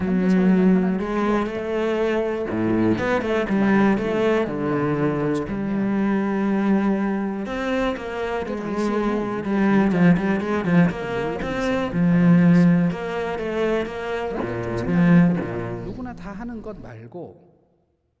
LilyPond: \new Staff \with { instrumentName = "cello" } { \time 4/4 \tempo 4 = 121 fis2 gis4 a4~ | a4 a,4 b8 a8 g4 | a4 d2 g4~ | g2. c'4 |
ais4 gis2 g4 | f8 g8 gis8 f8 ais4 c'4 | f2 ais4 a4 | ais4 ais,4 f4 ais,4 | }